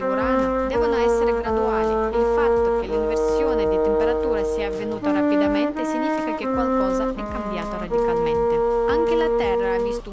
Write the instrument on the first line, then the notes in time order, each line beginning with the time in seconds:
bassoon
0.00 C4
0.71 A#3
1.43 A3
2.11 A#3
2.87 D#3
5.01 D4
5.74 D#4
6.41 C4
7.16 G#3
7.89 A#3